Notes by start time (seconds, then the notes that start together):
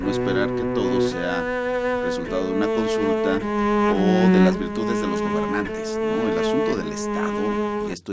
0.02 B2
1.11 B3
2.27 A3
3.41 G#3
3.96 F#3
4.52 G#3
5.67 A3
6.76 G#3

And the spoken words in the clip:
no esperar que todo sea resultado de una consulta o de las virtudes de los gobernantes, ¿no? El asunto del Estado, y esto